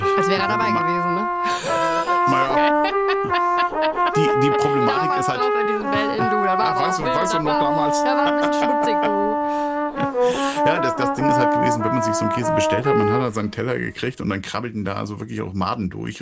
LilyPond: \new Staff \with { instrumentName = "trombone" } { \time 4/4 \tempo 4 = 145 g'4 f'2. | e'4 f'4 d'4 g'4 | f'4 dis'8 f'8 gis'2 | fis'4 gis'4 cis'4 fis'4~ |
fis'4 e'4 d'2~ | d'1 | cis'8 b8 cis'8 d'8 e'8 cis'8 d'4~ | d'8 e'4. dis'4 gis'4 | }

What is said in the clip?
Als wäre er dabei gewesen, ne? Naja, die die Problematik damals ist halt noch in diesem Bell Inn, du. Da war Ah, weißt auch du- weißt du noch war, damals? Da war ein bisschen schmutzig, du. Ja, das, das Ding ist halt gewesen, wenn man sich so einen Käse bestellt hat, man hat halt seinen Teller gekriegt und dann krabbelten da also wirklich auch Maden durch